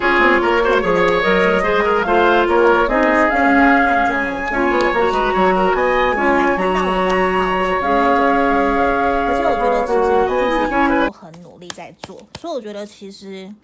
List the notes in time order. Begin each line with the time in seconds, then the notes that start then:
0.00 C#4 F4 G#4 C#5
0.19 C4
0.40 A#3 A#4
0.62 F#4 C5
0.81 F3 G#4 C#5
1.21 F#3 A#4 D#5
1.62 G#3 G#4 C5
1.84 A#4
2.03 A3 F4 C5 F5
2.47 A#3 A#4 C#5
2.87 C4 D#4 G#4 D#5
3.29 C#4 F5
4.08 C#3 G#5
4.50 C#4 F4 C#5
4.70 B3
4.93 A#3 F#4 A#5
5.11 G#3 B4
5.33 F#3 C#5
5.56 A#4
5.73 B3 D#5 G#5
6.15 C#4 F4 C#5
6.56 F#3 F#4 A#5
7.80 C#4 G#4 F5
9.58 B3
9.86 A#3 F#4 F#5
10.26 B3 D#5 G#5
10.47 E4
10.57 D#4
10.69 C#4 E4 C#5
10.89 B4